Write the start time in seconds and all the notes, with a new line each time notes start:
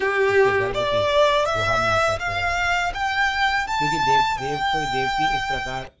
0.00 G4
0.74 D5
1.45 E5
2.19 F5
2.93 G5
3.67 A5
4.37 G5